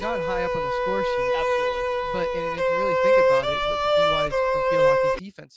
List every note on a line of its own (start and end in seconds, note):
0.00 2.57 B4
2.57 3.42 C5
3.42 4.29 D5
4.30 5.17 C5